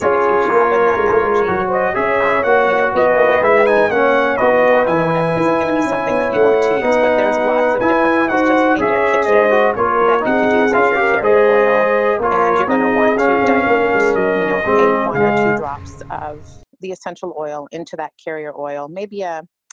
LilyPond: <<
  \new Staff \with { instrumentName = "trumpet" } { \time 4/4 \tempo 4 = 123 cis''2.~ cis''8 dis''8 | e''4 fis''4 dis''4 e''8 gis''8 | fis''4 dis''4 gis''2~ | gis''4 fis''2. |
gis''4 fis''4 e''4 dis''4 | cis''4 fis''4 f''4 dis''4~ | dis''4 cis''4 dis''4 f''4~ | f''4 dis''2 f''4 | }
  \new Staff \with { instrumentName = "horn" } { \time 4/4 gis'4 ais'2~ ais'8 c''8 | cis''2 b'2 | cis''4 b'2. | cis''2 b'2~ |
b'4 c''4 cis''4 c''4 | ais'4 gis'4. ais'8 c''4~ | c''4 ais'4 gis'2 | ais'2 gis'2 | }
  \new Staff \with { instrumentName = "trombone" } { \time 4/4 f'2. fis'4 | gis'4 fis'2 e'8 dis'8 | cis'4 fis'4 e'2~ | e'2 dis'2 |
e'4 fis'4 gis'4. fis'8 | f'4 dis'4 f'8 g'8 gis'4~ | gis'4 f'4 dis'4 cis'4~ | cis'2 c'4 gis4 | }
  \new Staff \with { instrumentName = "tuba" } { \time 4/4 cis'4 ais4 gis16 a16 gis8 fis4 | cis'4 ais4 b8 ais8 gis4 | ais4 b4 e4 e'8 dis'8 | cis'8 b8 a4 b2 |
e'4 dis'4 cis'4 gis4 | ais4 c'4 cis'4 gis4~ | gis4 ais4 c'4 cis'8 c'8 | ais8 gis8 fis4 gis4 cis4 | }
>>